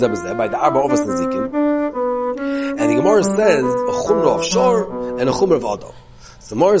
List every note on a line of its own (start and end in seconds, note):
0.00 0.61 F4
0.61 0.82 E4
0.87 1.06 D4
1.06 1.48 C4
1.51 1.92 D4
1.92 2.34 B3
2.34 2.76 C#4
2.76 3.19 D4
3.19 3.40 G3
3.40 3.60 A3
3.60 4.03 B3
4.05 4.47 E3
4.50 4.87 F#3
4.87 5.72 B2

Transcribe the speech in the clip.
that was there, by the Arba Ovas Nazikim. And the Gemara says, a chumra of shor, and a chumra of adam. So the Gemara